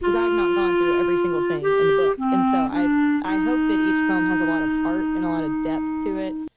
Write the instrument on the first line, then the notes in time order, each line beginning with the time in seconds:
clarinet
0.01 F4
1.61 G4
2.16 C4
2.70 D4
3.23 D#4